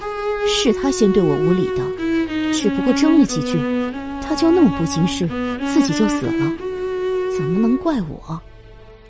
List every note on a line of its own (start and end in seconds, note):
0.00 0.65 G#4
0.65 1.97 F#4
1.98 2.27 E4
2.27 2.60 D#4
2.60 3.25 C#4
3.28 3.92 B3
3.92 5.24 C#4
5.29 5.59 B3
5.59 5.88 C#4
5.88 6.21 D4
6.24 6.57 E4
6.59 7.91 F#4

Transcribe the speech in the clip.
是他先对我无礼的，只不过争了几句，他就那么不经事，自己就死了，怎么能怪我？